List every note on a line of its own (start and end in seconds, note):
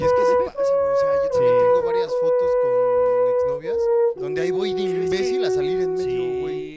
0.00 0.49 B4
0.54 1.30 C#5
1.30 1.81 B4
1.81 2.07 A#4
2.08 3.63 B4
3.63 4.15 A#4
4.16 6.74 F#4